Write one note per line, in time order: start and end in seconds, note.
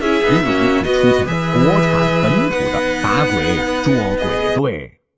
0.00 0.21 C#4
0.00 0.23 E4
0.00 0.42 G#4
0.00 0.83 E5
0.23 0.43 B3
0.23 0.43 D#4
0.43 0.85 A#3
0.43 0.83 C#4
0.43 0.84 F#4
0.83 1.27 B3
0.83 1.25 F#4
0.83 4.59 B4
0.83 1.25 D#5
1.25 2.51 E3
1.25 2.50 G#4
1.25 2.50 E5
2.50 4.59 B3
2.50 4.18 D#4
2.50 4.16 F#5
4.17 4.59 G#4
4.17 4.59 D#5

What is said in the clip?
于是乎，就出现了国产本土的打鬼捉鬼队。